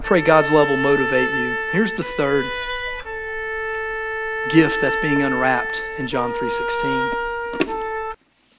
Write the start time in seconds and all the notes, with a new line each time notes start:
0.03 A4
2.00 B4
3.04 A4
6.12 A#4
7.66 A4